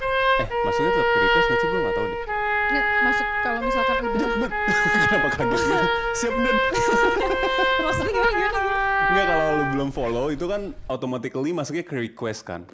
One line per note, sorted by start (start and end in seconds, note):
0.00 0.45 C5
0.50 2.27 A#4
2.27 3.60 G#4
3.60 4.02 C5
4.02 4.47 A#4
4.50 5.38 G#4
5.38 6.28 A#4
6.28 6.72 C5
6.72 7.17 A#4
7.19 8.09 C5
8.12 8.31 A#4
8.31 8.53 G#4
8.53 9.87 G4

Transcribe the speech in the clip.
eh masuknya tetap ke request nggak sih? Gue nggak tahu deh. Nah, masuk kalau misalkan udah Kenapa kaget gitu? Siap dan. maksudnya gimana gimana gimana? Nggak kalau lu belum follow itu kan automatically masuknya ke request kan.